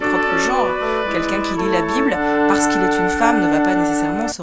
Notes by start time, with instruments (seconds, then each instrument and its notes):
0.00 bassoon D4, clarinet F#4, oboe A4, flute D5
0.26 bassoon C#4
0.51 bassoon B3, oboe B4
0.80 bassoon A3
1.04 bassoon G#3, clarinet E4
1.56 bassoon A3, oboe A4, flute C#5
2.07 bassoon D3, clarinet D4, flute F#5
3.18 bassoon D4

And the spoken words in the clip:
propre genre. Quelqu'un qui lit la Bible parce qu'il est une femme ne va pas nécessairement se